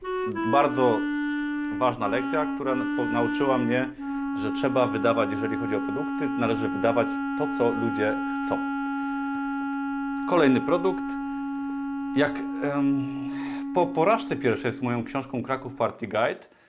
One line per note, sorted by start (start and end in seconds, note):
0.02 0.32 F#4
0.32 0.65 E4
0.65 1.97 D4
1.98 2.62 C#4
2.62 3.94 D4
3.94 15.81 C#4